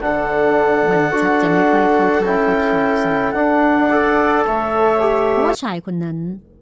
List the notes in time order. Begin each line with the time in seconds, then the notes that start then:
0.00 D3 D4 A4 F#5
1.11 D4 F#4
2.23 C#4 E4 G5
3.31 D4 F#5
3.89 A4 D5
4.46 A3 C#5 E5
5.00 G4